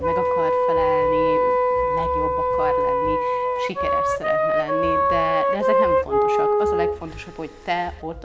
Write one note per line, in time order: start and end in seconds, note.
0.00 3.72 B4
3.72 4.19 C#5
4.21 4.65 D#5
4.65 5.58 C#5
5.59 6.05 C5
6.06 6.99 G#4